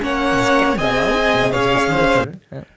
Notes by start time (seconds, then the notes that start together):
0.00 A#3 C#4 C#5 F#5
0.75 C4 G#4 D#5 G#5
1.51 C#4 C#5 F5
1.91 C5